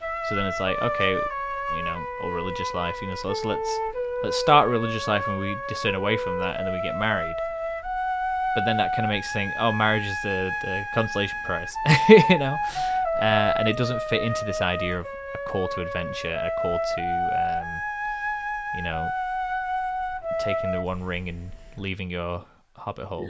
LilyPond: \new Staff \with { instrumentName = "flute" } { \time 4/4 \tempo 4 = 92 e''4 d''4 cis''4 b'4~ | b'4 a'4 b'4 cis''4~ | cis''4 b'4 e''2 | fis''2 gis''2~ |
gis''2 a''4 gis''8 fis''8 | e''4 dis''2 cis''4~ | cis''4 e''4 fis''4 gis''4~ | gis''4 fis''2 e''4 | }